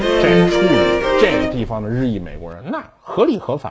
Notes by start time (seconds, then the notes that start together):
0.00 A3 F4 C5 D#5
0.23 F3 A4
0.48 A#3 A#4 D5
0.74 C4
1.00 D#4 G4 C5
1.26 C4 D#4 D5
1.39 D#5